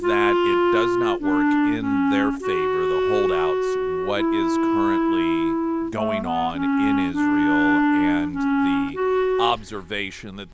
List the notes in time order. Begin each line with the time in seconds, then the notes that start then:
0.00 F4
1.19 D4
1.78 C#4
2.40 F#4
4.14 E4
5.92 A3
6.22 B3
6.53 C#4
7.12 D4
8.31 C#4
8.93 F#4